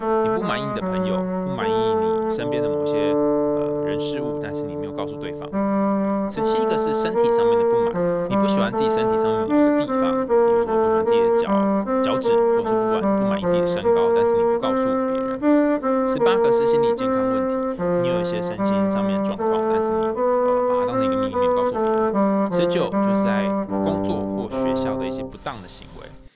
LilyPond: \new Staff \with { instrumentName = "bassoon" } { \time 4/4 \tempo 4 = 76 a8 gis8 fis4 a4 d4~ | d2. g4 | a4 ais4 f8 g8 a4 | d'8 c'8 ais8 a8 ais8 g8 c'8 ais8 |
a8 g8 f8 ais4 c'4 d'8 | c'8 ais4 c'4 f4 g8~ | g8 a4 b4 c'8 b8 a8 | g8 f8 g4 g,4 c4 | }